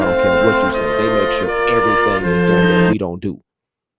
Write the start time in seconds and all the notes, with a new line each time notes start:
0.00 A3 C4 C5 F5
0.73 F4 D#5
1.45 A#3 A#4 D5
2.22 F3 A4 C5
2.60 D#4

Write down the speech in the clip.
I don't care what you say. They make sure everything is done that we don't do.